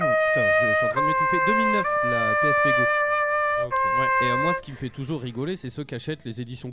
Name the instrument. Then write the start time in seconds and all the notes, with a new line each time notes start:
trumpet
0.00 D#5
0.95 C5
1.83 D5
3.70 C5